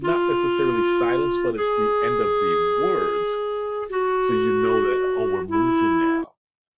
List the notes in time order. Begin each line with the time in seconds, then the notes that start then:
0.02 F4
1.54 G#4
3.89 F#4
5.48 E4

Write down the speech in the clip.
not necessarily silence, but it's the end of the words. So you know that, oh, we're moving now.